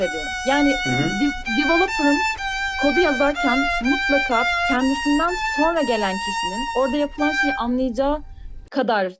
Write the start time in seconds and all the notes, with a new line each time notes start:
0.00 F#5
1.45 G5
1.87 A5
2.37 G5
3.35 F5
3.84 G5
4.30 F5
4.79 A#5
5.27 A5
5.75 A#5
7.17 G5